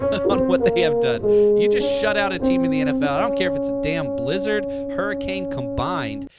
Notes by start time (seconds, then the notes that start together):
0.00 C#4
0.31 C4
0.59 A#3
1.22 G#3
1.79 C#4
2.41 C4
3.00 C#4